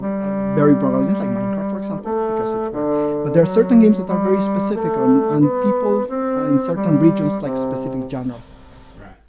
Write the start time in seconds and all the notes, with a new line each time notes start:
0.00 G3
2.03 A3
2.72 D3
3.40 F#3
4.06 G3
4.73 A3
5.40 B3
6.08 C4
6.74 G3
7.43 C3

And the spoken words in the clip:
a very broad audience, like Minecraft, for example, because it's very. But there are certain games that are very specific, on, and people in certain regions like specific genres. Right.